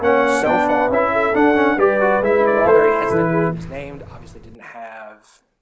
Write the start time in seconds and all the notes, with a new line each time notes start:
0.00 A#3 C#4 C#5 F#5
0.45 B3 D4 B4 G5
0.68 F#5
0.89 C#4 E4 E5
1.12 A4
1.33 D4 F#5
1.54 C#4
1.76 G3 G4 B4 D5
2.00 F#4
2.20 G#3 E4 E5
2.46 D5
2.65 A3 C5
2.88 A4
3.10 E3 B4
3.30 G#4